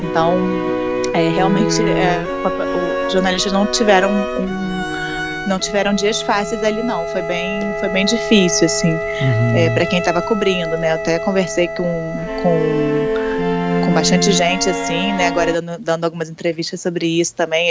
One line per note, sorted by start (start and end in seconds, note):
0.00 1.12 B2
0.00 1.11 D#4
0.00 1.13 F#4
0.00 2.23 B4
1.12 2.24 E3
1.12 2.25 E4
1.12 2.24 G#4
2.23 3.36 A#3
2.23 3.37 C#4
2.23 5.57 F#4
2.23 3.34 C#5
3.36 4.47 B3
3.36 12.26 B3
3.36 4.46 D#5
4.46 5.60 D#3
4.46 5.57 F#5
5.58 12.22 E3
5.58 12.25 G#4
5.58 13.36 E5
12.22 13.33 A3
12.22 14.47 C4
12.22 14.46 A4
13.37 14.48 F3
13.37 15.55 F5
14.46 15.55 A#3
14.46 15.55 C#4
14.46 15.55 A#4